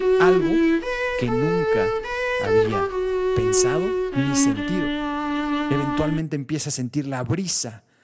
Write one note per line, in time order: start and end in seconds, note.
0.00 0.40 F#4
0.40 0.82 E4
0.82 1.23 B4
1.27 2.04 A4
2.04 2.45 B4
2.45 2.66 A4
2.71 2.90 G4
2.90 4.12 F#4
4.12 4.53 C#4
4.56 6.20 D4